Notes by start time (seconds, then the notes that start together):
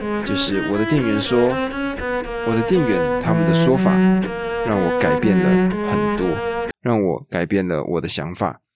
0.00 G#3
0.25 C#4
0.51 D#4
0.73 E4
1.00 C#4
1.25 A#3
1.50 C4
1.71 C#4
1.99 B3
2.24 A#3
2.73 B3
3.23 E3
3.73 F#3
4.25 A#3
4.72 B3
5.21 F#3
5.71 G#3
6.19 A#3